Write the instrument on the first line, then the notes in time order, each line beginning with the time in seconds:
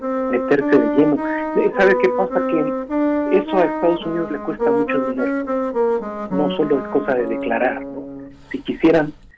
bassoon
0.00 C4
0.58 D4
1.15 D#4
1.71 B3
2.28 C4
2.88 D4
3.45 D#4
4.00 G#3
4.58 A#3
4.85 C4
5.16 C#4
5.45 C4
5.73 A#3
5.99 G#3
6.29 F#3
6.58 G#3
7.14 C#3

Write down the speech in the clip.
meterse de lleno. ¿Sabe qué pasa? Que eso a Estados Unidos le cuesta mucho dinero. No solo es cosa de declarar, ¿no? Si quisieran